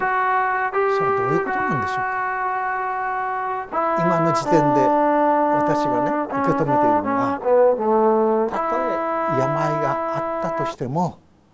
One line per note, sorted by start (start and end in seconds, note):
0.00 0.72 F#4
0.72 1.46 G4
1.46 3.68 F#4
3.72 4.44 E4
4.44 6.29 D4
6.30 6.66 C#4
6.66 7.03 D4
7.03 7.40 C#4
7.43 7.76 B3
7.76 8.51 A3
8.54 10.75 E4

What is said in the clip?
それはどういうことなんでしょうか今の時点で私がね受け止めているのはたとえ病があったとしても